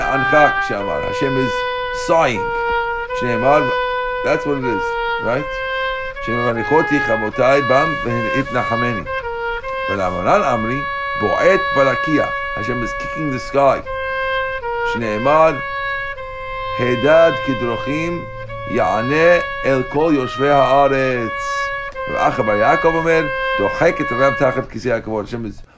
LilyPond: \new Staff \with { instrumentName = "oboe" } { \time 4/4 \tempo 4 = 78 g'4 b'2 ais'4 | b'2 ais'4 c''4 | cis''8 gis'4 cis''4 c''8 cis''8. c''16 | ais'8 c''8 cis''2.~ |
cis''2 c''4 ais'8 c''8 | cis''4 c''2. | cis''2 dis''4. cis''8~ | cis''8 c''8 cis''4 c''4 cis''4 | }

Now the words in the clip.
ancha shamar. Hashem is sighing. Shneimar, that's what it is, right? Shemavanichoti chamotai bam v'hitnachameni. V'namaran amri, bo'et barakia. Hashem is kicking the sky. Hedad kidrochim, ya'aneh el kol yoshvei haaretz. Rav Acha bar Yaakov Omer, dochek et Rav tachat kisei hakavod. Hashem is